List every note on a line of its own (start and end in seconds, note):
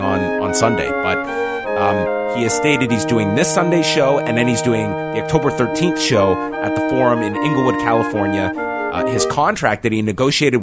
0.00 0.81 C4
0.00 0.85 D#4
0.00 1.23 G#4
0.00 0.41 G#5
0.47 0.84 F#5
0.84 1.63 C#4
0.84 1.26 C#4
0.84 1.25 F5
1.24 1.65 A#3
1.24 1.62 A#4
1.24 1.66 G5
1.62 2.46 G#3
1.62 2.44 D#4
1.62 2.43 C5
1.62 2.06 G#5
2.06 2.87 F5
2.45 2.87 A#3
2.45 2.86 D4
2.45 8.73 A#4
2.86 5.69 D#3
2.86 6.10 D#4
2.86 6.09 G5
5.69 6.09 D#4
6.09 6.53 D4
6.09 6.50 F4
6.09 6.50 G#5
6.50 7.32 D#4
6.50 7.34 D#4
6.50 7.12 G5
7.14 7.34 G#5
7.32 8.15 D4
7.32 8.13 F4
7.32 7.93 A#5
7.93 8.13 G#5
8.13 8.53 D#4
8.13 8.55 D#4
8.13 8.55 G5
8.54 8.93 A#3
8.54 8.94 D4
8.54 8.95 F5
8.75 8.95 G#4
8.93 9.13 C4
8.93 9.15 D#4
8.93 9.36 G4
8.93 9.36 D#5
9.14 9.34 A#3
9.14 9.37 G4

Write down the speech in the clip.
on on Sunday. But um, he has stated he's doing this Sunday show, and then he's doing the October 13th show at the Forum in Inglewood, California. Uh, his contract that he negotiated